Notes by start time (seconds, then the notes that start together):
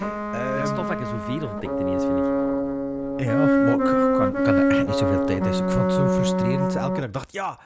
0.00 G#3
1.63 C#3
3.25 C#4
3.77 C4
4.32 C#4
4.85 C#3
5.39 F#3